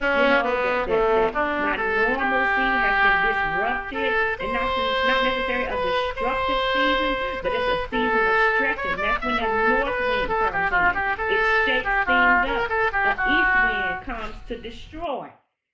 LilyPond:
\new Staff \with { instrumentName = "oboe" } { \time 4/4 \tempo 4 = 137 cis'4 b4 a4 d'4 | a'4 g'2.~ | g'4 a'4 c''2~ | c''4 b'4 c''2~ |
c''4 b'4 a'2 | cis''8 d''8 e''8 a'4 b'4 a'8 | g'8 f'8 g'8 a'4. g'8 f'8~ | f'8 ais'8 a'8 g'8 fis'2 | }